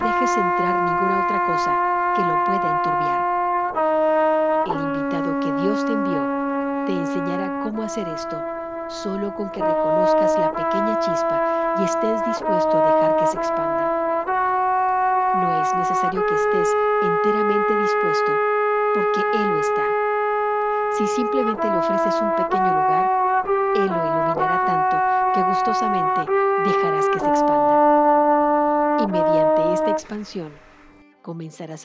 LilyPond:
\new Staff \with { instrumentName = "trombone" } { \time 4/4 \tempo 4 = 64 f'1 | dis'4 cis'2.~ | cis'16 e'2 dis'4 e'8.~ | e'4~ e'16 dis'4 e'4 fis'8.~ |
fis'4~ fis'16 gis'2~ gis'8.~ | gis'2. e'4 | fis'4 g'8 e'8 fis'2 | g'4 d'2 dis'4 | }